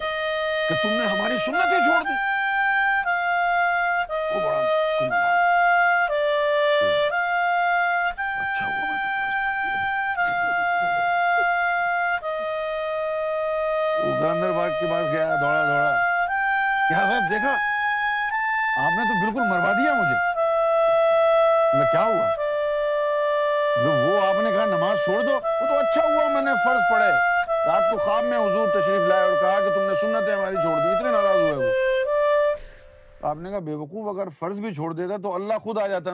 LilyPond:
\new Staff \with { instrumentName = "clarinet" } { \time 4/4 \tempo 4 = 59 dis''4. f''8 g''4 f''4 | dis''4 f''4 d''4 f''4 | g''2 f''2 | dis''2. f''4 |
g''4 gis''4 a''4 f''4 | e''2 d''2~ | d''4 e''4 f''4 e''8 d''8~ | d''2 e''8 d''8 c''8 d''8 | }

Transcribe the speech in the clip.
کہ تم نے ہماری سنتیں چھوڑ دی وہ بڑا اس کو منا تو اچھا ہوا میں نے فرض پڑھ لیے تھے وہ کلندر باغ کے پاس گیا دوڑا دوڑا کیا صاحب دیکھا آپ نے تو بالکل مروا دیا مجھے کیا ہوا وہ آپ نے کہا نماز چھوڑ دو وہ تو اچھا ہوا میں نے فرض پڑھے رات کو خواب میں حضور تشریف لائے اور کہا کہ تم نے سنتیں ہماری چھوڑ دی اتنے ناراض ہوئے وہ آپ نے کہا بے وقوف اگر فرض بھی چھوڑ دیتا تو اللہ خود آ جاتا